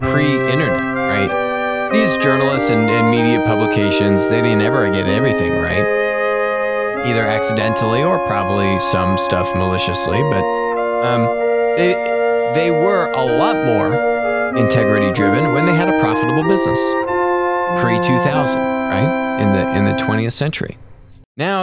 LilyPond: <<
  \new Staff \with { instrumentName = "trumpet" } { \time 4/4 \tempo 4 = 95 e''4. f''8 g''4 dis''4 | f''4 g''4 ais'2 | dis''2. f''8 fis''8 | gis''1 |
ais''4 f''2.~ | f''4 g''4 f''4 dis''4 | f''4 g''8 gis''8 ais''4 a''4~ | a''4 g''2. | }
  \new Staff \with { instrumentName = "horn" } { \time 4/4 c''2 d''4 c''4 | ais'4. gis'8 g'2 | gis'4 c''2 cis''4~ | cis''1~ |
cis''4 d''2.~ | d''4 dis''4 d''4 c''4 | ais'2 c''2~ | c''1 | }
  \new Staff \with { instrumentName = "trombone" } { \time 4/4 g'2.~ g'8 gis'8 | g'8 f'8 dis'2.~ | dis'4 gis'2. | f'1~ |
f'2 ais'2~ | ais'2~ ais'8 gis'8 g'4 | f'4 dis'8 f'8 g'4 f'4~ | f'4 e'2. | }
  \new Staff \with { instrumentName = "tuba" } { \time 4/4 c4 c'4 b4 c'4 | d'4 dis'2. | c'4 gis2 cis'4~ | cis'1 |
ais1~ | ais4 dis'4 ais4 c'4 | d'4 dis'4 e'4 f'4 | f4 c'2. | }
>>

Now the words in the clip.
pre-internet. Right? these journalists and, and media publications, they didn't ever get everything right, either accidentally or probably some stuff maliciously. But um, they they were a lot more integrity driven when they had a profitable business pre 2000, right? In the in the 20th century. Now